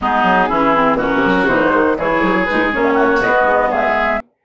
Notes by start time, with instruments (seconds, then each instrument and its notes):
0.01 bassoon G#3, clarinet B3, oboe D#4, flute G#4
0.23 bassoon F#3
0.48 bassoon E3, clarinet C#4, oboe E4
0.74 clarinet C4
0.97 clarinet C#4, oboe F#4, flute A#4
1.25 bassoon F#3
1.47 bassoon E3, clarinet D#4, flute C5
1.73 bassoon D#3
1.98 bassoon E3, clarinet E4, oboe G#4, flute C#5
2.22 bassoon F#3
2.45 bassoon G#3, clarinet D#4, flute B4
2.72 bassoon A#3, clarinet C#4, flute C#5
2.94 oboe F#4
3.22 clarinet B3, bassoon B3, flute D#5
3.70 bassoon G#3, oboe G#4, flute E5